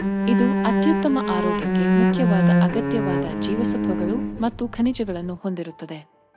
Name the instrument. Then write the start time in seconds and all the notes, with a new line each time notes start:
cello
0.00 G3
1.06 G#3
1.63 F#3
2.14 F3
2.72 C#3
3.26 G#2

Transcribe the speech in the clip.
ಇದು ಅತ್ಯುತ್ತಮ ಆರೋಗ್ಯಕ್ಕೆ ಮುಖ್ಯವಾದ ಅಗತ್ಯವಾದ ಜೀವಸತ್ವಗಳು ಮತ್ತು ಖನಿಜಗಳನ್ನು ಹೊಂದಿರುತ್ತದೆ.